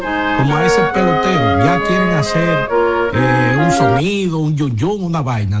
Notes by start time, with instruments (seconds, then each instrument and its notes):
0.00 bassoon G#3, clarinet D#4, oboe C5, flute G#5
0.46 bassoon A#3, clarinet A#4, oboe C#5, flute F#5
0.91 bassoon C4, clarinet G#4, oboe D#5
1.34 bassoon C#4, flute F5
1.57 oboe C#5
1.78 bassoon G#3, flute D#5
2.25 oboe C5
2.66 bassoon A#3, clarinet F4, oboe A#4, flute C#5
3.09 bassoon C4, clarinet D#4, oboe G#4, flute G#5
3.55 bassoon C#4, clarinet F4, flute F5
3.76 clarinet G4, oboe A#4